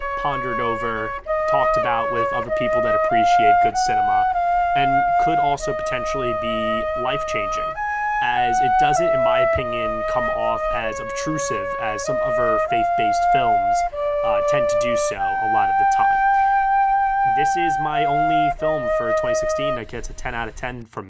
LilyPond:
\new Staff \with { instrumentName = "flute" } { \time 4/4 \tempo 4 = 97 cis''2 dis''4 cis''4 | dis''4 f''4 fis''4 f''4~ | f''4 dis''2.~ | dis''8 gis''4 fis''4 e''4 dis''8~ |
dis''4. cis''2 dis''8~ | dis''8 f''2 d''4.~ | d''8 g''2.~ g''8~ | g''4 f''4 dis''2 | }